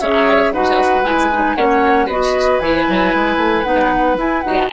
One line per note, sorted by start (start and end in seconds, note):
0.00 0.53 C#4
0.00 0.54 G#4
0.00 0.52 C#5
0.00 0.52 E5
0.53 1.03 D#4
0.53 1.05 F#4
0.53 1.56 B4
0.53 1.04 F#5
1.03 1.55 G#3
1.03 1.31 E4
1.03 1.55 G#5
1.32 1.56 D#4
1.55 2.07 A#3
1.55 2.08 C#4
1.55 2.06 C#5
1.55 2.07 F#5
2.06 2.59 B3
2.06 2.62 F#4
2.06 4.67 B4
2.06 2.59 D#5
2.59 2.86 E3
2.59 3.64 E4
2.59 3.63 G#5
2.89 3.14 F#3
3.14 3.36 G#3
3.36 3.62 A3
3.63 4.17 B3
3.63 4.16 D#4
3.63 4.15 F#5
4.17 4.43 E4
4.17 4.41 G#5
4.41 4.69 D#4
4.41 4.69 F#4
4.41 4.67 F#5